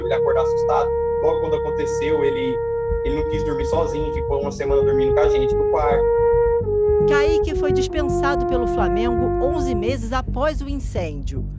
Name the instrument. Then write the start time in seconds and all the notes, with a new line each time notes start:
horn
0.00 A#4
4.58 G#4
5.81 A#4
6.63 G#4
7.48 F#4
7.88 F4